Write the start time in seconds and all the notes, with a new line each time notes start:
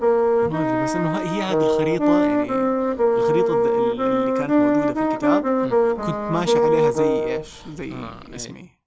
0.00 A#3
0.51 D#4
1.48 D#3
1.98 D4
2.47 C4
2.97 A#3
3.96 C4
4.46 D4
4.94 D#4
5.21 D4
5.42 C4
5.69 A#3
5.96 G#3
6.44 A#3
6.93 D#3